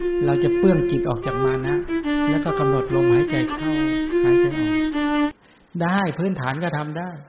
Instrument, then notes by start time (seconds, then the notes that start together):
viola
0.00 F4
1.22 G4
1.64 F4
1.88 E4
2.03 D4
2.47 G4
2.90 F4
3.27 D#4
3.49 D4
3.58 D#4
4.11 F4
4.51 D#4
4.92 D4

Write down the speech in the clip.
เราจะเปื้องจิตออกจากมานะแล้วก็กำหนดลมหายใจเข้าหายใจออกได้พื้นฐานก็ทำได้